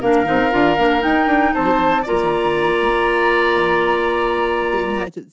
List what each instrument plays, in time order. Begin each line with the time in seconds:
0.00 bassoon A#3, clarinet D4, oboe A#4, flute F5
0.24 bassoon C4, clarinet D#4
0.50 bassoon D4, clarinet F4
0.77 bassoon A#3, clarinet D4
0.99 clarinet D#4, bassoon D#4, flute G5
1.26 bassoon D4
1.53 bassoon C4, oboe C5, flute A5
2.02 bassoon A#3, clarinet F4, oboe D5, flute A#5